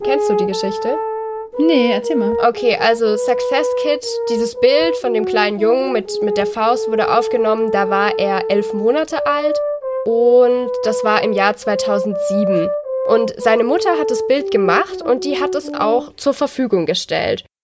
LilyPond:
\new Staff \with { instrumentName = "horn" } { \time 4/4 \tempo 4 = 119 gis'4 a'2 b'4 | ais'4 gis'8 ais'8 b'2 | ais'4 b'4 fis'4 e'8 fis'8 | gis'4 a'2.~ |
a'2 d''4. c''8 | b'2. c''4 | d''4. c''4 b'8 a'4~ | a'8 g'4 fis'16 e'16 fis'4 d'4 | }